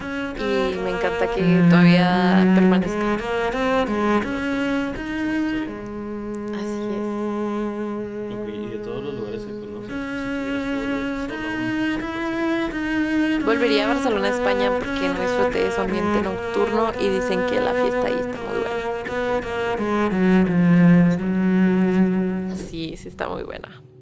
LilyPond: \new Staff \with { instrumentName = "cello" } { \time 4/4 \tempo 4 = 85 cis'8 c'8 ais4 f4 fis4 | gis8 ais8 c'8 gis8 cis'4 dis'4 | gis1~ | gis2 cis'2 |
dis'4 e'4 dis'4 cis'4 | b4 cis'8 b8 ais8 gis8 ais4 | b2 ais4 b8 ais8 | gis8 fis8 f4 fis2 | }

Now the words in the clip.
y me encanta que todavía permanezcan. Sí, es un lugar con muchísima historia, ¿no? Así es. Ok, y de todos los lugares que conoces, si tuvieras que volver solo a uno, ¿cuál sería? Volvería a Barcelona, España, porque no disfruté de su ambiente nocturno y dicen que la fiesta ahí está muy buena. En general en, en España, ¿no? En toda España dicen que la fiesta está muy buena. Sí, sí está muy buena.